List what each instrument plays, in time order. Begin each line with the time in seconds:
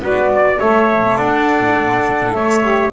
0.00 double bass B3, saxophone F#4, trumpet B4, flute D5
0.34 trumpet D5
0.58 double bass A3, saxophone A4, trumpet C#5, flute E5
1.17 double bass D4, trumpet D5, flute F#5
2.32 double bass A3, trumpet C#5, flute E5
2.62 saxophone G4